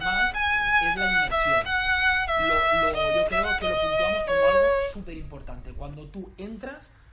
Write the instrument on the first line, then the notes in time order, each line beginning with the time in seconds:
violin
0.00 F#5
0.34 G#5
0.96 F#5
1.31 E5
1.65 F#5
2.27 E5
2.94 D#5
3.31 E5
3.43 F#5
3.61 D#5
4.27 C#5